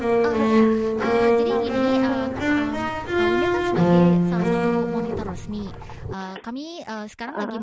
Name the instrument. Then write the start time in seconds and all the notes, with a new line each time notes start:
double bass
0.00 A#3
0.33 A3
1.04 A#3
1.68 C4
2.39 D4
2.71 D#4
3.06 F4
3.77 F3
4.43 A#3